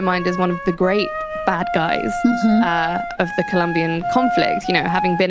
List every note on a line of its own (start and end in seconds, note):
0.00 0.77 C#5
0.79 1.59 D#5
1.59 3.17 F5
3.17 3.97 G#5
4.00 4.60 F5
4.61 4.81 F#5
4.81 5.20 G#5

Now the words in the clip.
mind, is one of the great bad guys mm-hmm. uh, of the Colombian conflict. You know, having been